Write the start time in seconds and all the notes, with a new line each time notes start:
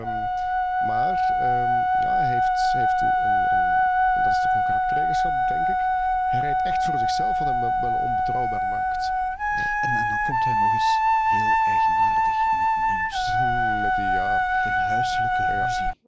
0.00 F#5
9.37 G#5
10.30 A5
13.11 F#5